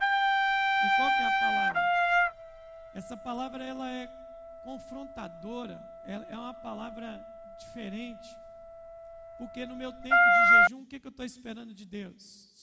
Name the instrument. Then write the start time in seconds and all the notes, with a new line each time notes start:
trumpet
0.00 G5
1.74 F5
2.29 E5
10.10 F5